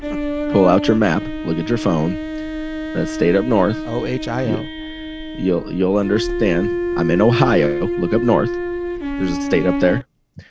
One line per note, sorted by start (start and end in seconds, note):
0.00 1.00 D4
1.01 6.01 D#4
6.01 9.00 F4
9.00 10.00 C#4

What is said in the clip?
Pull out your map look at your phone. That state up north. O-h-i-o you'll you'll understand. I'm in ohio. Look up north. There's a state up there.